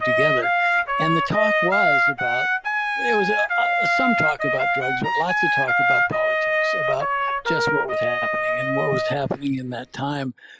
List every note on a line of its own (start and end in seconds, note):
0.00 0.42 D#5
0.42 0.86 F5
0.86 1.30 C#5
1.31 1.71 D#5
1.71 2.14 F5
2.17 2.61 F#5
2.64 3.49 G#5
3.49 4.36 F5
4.39 4.59 D#5
4.59 4.81 F5
4.81 5.03 F#5
5.03 5.25 A#5
5.27 5.67 G#5
5.67 6.11 F5
6.11 6.99 D#5
6.99 7.43 C#5
7.45 7.88 A#4
7.88 9.19 D#5